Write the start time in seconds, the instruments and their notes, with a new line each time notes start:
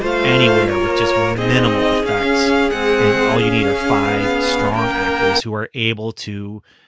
0.00 cello A3, viola F4, violin C5 F5
0.68 cello A#3, violin A#4 C#5
1.36 cello C4, viola D#4, violin G#4 D#5
2.03 cello C#4, viola C#4, violin F5
2.70 viola G#3, cello C4, violin F#5
3.39 cello C#4, viola C#4, violin F5
4.05 cello B3
4.73 cello A#3, violin A#4 G5